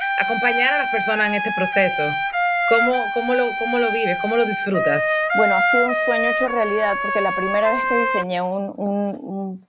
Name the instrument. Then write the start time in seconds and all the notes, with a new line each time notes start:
trumpet
0.00 G5
1.15 G#5
1.73 G5
2.32 F5
2.93 G5
4.72 D#5
5.29 F5
5.88 D#5
6.47 C#5
7.64 C5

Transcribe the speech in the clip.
acompañar a las personas en este proceso. ¿Cómo, cómo, lo, ¿Cómo lo vives? ¿Cómo lo disfrutas? Bueno, ha sido un sueño hecho realidad porque la primera vez que diseñé un, un,